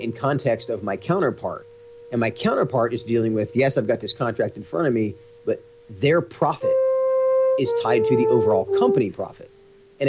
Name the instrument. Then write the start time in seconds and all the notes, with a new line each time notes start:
horn
0.00 A#4
6.60 C5
7.64 A#4
7.84 A4
8.66 G4